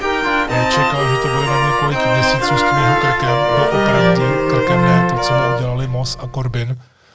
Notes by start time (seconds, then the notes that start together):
0.00 D#4 G4 A#4 G5
0.24 D4 F4
0.48 C4 D#4 D#5 A5
0.71 F4
0.92 A#3 G4 A#5
1.44 F4 D5
1.90 C4 D#4 C5 G5
2.40 D4 F4 F5
2.47 A#4
2.74 D#4 A4
2.99 F4
3.22 A#3 A#4 D5
3.51 A3
3.70 G3 G4 D#5
3.93 F3 D5
4.18 D#3 C5
4.65 F3 F4 A4
5.15 A#3 A#4 D5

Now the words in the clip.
eh, čekal, že to bude na několik měsíců s tím jeho krkem, doopravdy krkem ne to, co mu udělali Moss a Corbin